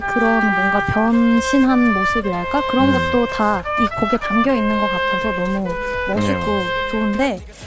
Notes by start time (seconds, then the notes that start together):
0.00 G4
1.12 C5
1.68 D5
2.23 C5
3.64 D5
3.89 E5
4.21 D5
4.47 C5
5.64 B4
6.16 C5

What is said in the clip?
그런 뭔가 변신한 모습이랄까? 그런 음. 것도 다이 곡에 담겨 있는 것 같아서 너무 멋있고 좋은데,